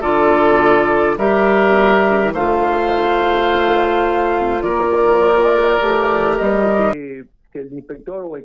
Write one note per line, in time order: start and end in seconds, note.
0.00 1.17 D3
0.00 1.17 F4
0.00 1.15 A4
0.00 1.17 D5
1.17 2.32 G3
1.17 2.33 G4
1.17 2.33 A#4
1.17 2.33 E5
2.33 4.63 A3
2.33 5.80 F4
2.33 4.63 C5
2.33 4.62 F5
4.62 5.79 A#3
4.62 6.93 A#4
4.62 6.35 D5
5.80 6.38 A3
5.80 6.93 G4
6.36 6.93 G3
6.36 6.93 D#5